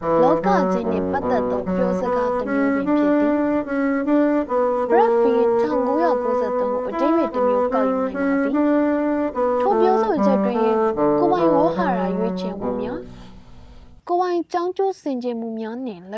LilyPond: \new Staff \with { instrumentName = "bassoon" } { \time 4/4 \tempo 4 = 148 e4 fis4 fis,4 b,4 | fis4 b4 cis'4 d'4~ | d'4 cis'4 d'4 b4 | ais2 b2~ |
b4 e'4 b4 c'4 | cis'4 d'2 b4 | a4 g4 a4 d4 | e4 fis2 b,4 | }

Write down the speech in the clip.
လောကကြီးနှင့်ပတ်သက်သော ပြောစကားတစ်မျိုးပင်ဖြစ်သည် Bradford 1993ဟုအတိတ်တစ်မျိုးကောက်ယူနိုင်ပါသည် ထိုပြောဆိုချက်တွင်ကိုပိုင်ဝေါဟာရရွေးချယ်မှုများကိုပိုင်ကြောင်းကျိုးစင်ကြယ်မှုများနှင့်၎